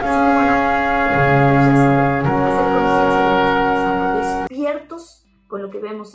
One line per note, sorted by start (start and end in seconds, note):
0.00 1.13 C#4
0.00 2.24 G#4
0.00 2.22 F5
0.06 4.47 C#4
1.14 2.24 C#3
2.24 4.47 F#3
2.24 4.46 A#4
2.24 4.47 F#5